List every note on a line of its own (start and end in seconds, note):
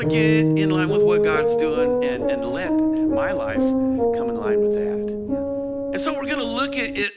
0.02 0.87 D#3
0.87 1.32 G#3
1.33 1.74 A#3
1.74 2.18 B3
2.21 2.65 C#4
2.65 3.09 D#4
3.09 3.53 C#4
3.54 3.97 C4
3.97 4.42 A#3
4.42 5.28 G#3
5.28 7.03 C#4